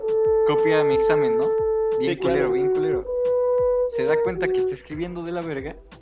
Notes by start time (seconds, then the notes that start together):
0.00 A4
2.17 F#4
3.05 B4
3.92 A#4
4.34 F#4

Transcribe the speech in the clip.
copia mi examen, ¿no? Bien Sí, claro. culero, bien culero. Se da cuenta que está escribiendo de la verga.